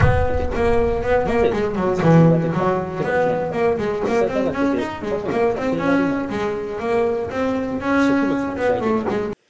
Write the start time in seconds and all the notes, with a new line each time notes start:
0.00 B3
0.55 A#3
1.02 B3
1.26 A#3
1.52 G#3
1.75 F#3
2.02 E3
2.53 F#3
3.03 B3
3.52 A#3
3.77 G#3
4.07 A#3
4.28 C4
4.53 C#4
4.78 D#4
5.02 G#3
5.31 A#3
5.56 C4
5.78 C#4
6.29 G#3
6.79 A#3
7.30 C4
7.80 C#4
8.56 B3
8.80 A3
9.08 G#3